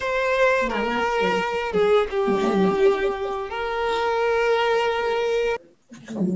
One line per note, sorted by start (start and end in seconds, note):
0.00 0.69 C5
0.69 1.72 A#4
1.72 2.07 G#4
2.10 3.49 G4
3.50 5.57 A#4